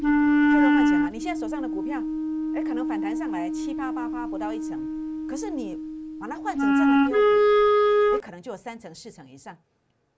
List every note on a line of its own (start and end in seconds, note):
0.00 1.08 D4
1.08 6.54 D#4
6.55 7.09 C#4
7.10 8.19 G#4